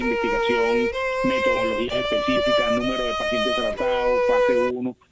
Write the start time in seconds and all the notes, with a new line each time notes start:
0.00 A#4
0.92 C5
1.89 D5
2.80 D#5
3.77 B4